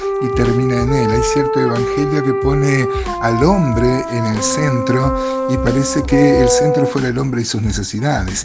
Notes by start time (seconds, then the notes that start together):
0.00 G4
0.87 A4
1.74 G4
3.04 F4
3.47 E4
4.36 C4
6.07 B3